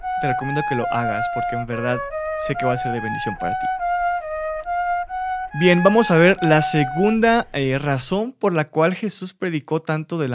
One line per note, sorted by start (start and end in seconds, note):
0.00 0.40 F#5
0.40 0.81 G#5
0.81 1.66 F5
1.70 2.10 C#5
2.10 2.52 D#5
2.53 2.73 F5
2.73 2.94 F#5
2.94 3.36 G#5
3.37 3.79 F#5
3.79 4.21 F5
4.21 4.63 D#5
4.64 5.06 F5
5.06 5.49 F#5
5.50 6.34 G#5
6.34 7.19 F#5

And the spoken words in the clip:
te recomiendo que lo hagas porque en verdad sé que va a ser de bendición para ti. Bien, vamos a ver la segunda eh, razón por la cual Jesús predicó tanto del